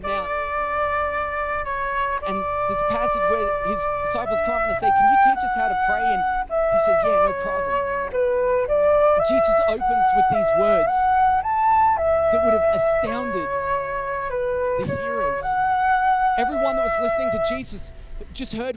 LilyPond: \new Staff \with { instrumentName = "flute" } { \time 4/4 \tempo 4 = 109 d''2. cis''4 | d''2.~ d''8. e''16~ | e''8. g''4 fis''2 e''16~ | e''8. d''8 cis''4. b'4 d''16~ |
d''8. e''4 fis''4 e''4 fis''16~ | fis''8. a''4 e''2 cis''16~ | cis''2 b'4 cis''4 | fis''2 e''2 | }